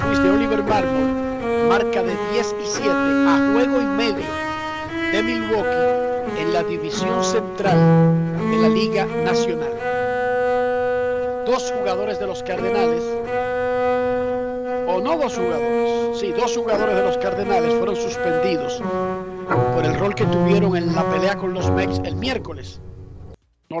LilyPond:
\new Staff \with { instrumentName = "double bass" } { \time 4/4 \tempo 4 = 86 cis'4 c'4 ais4 gis4 | cis'2 dis'4 e'4 | b4 gis4 fis4 e4 | a4 ais4 b2~ |
b2 ais4 b4~ | b2 ais2 | b4 ais4 b4 fis4 | b,4 f4 fis4 fis,4 | }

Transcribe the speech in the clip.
Luis de Oliver Marmol marca de 10 y 7 a juego y medio de Milwaukee en la división central de la Liga Nacional. Dos jugadores de los Cardenales, o no dos jugadores, sí, dos jugadores de los Cardenales fueron suspendidos por el rol que tuvieron en la pelea con los Mex el miércoles. No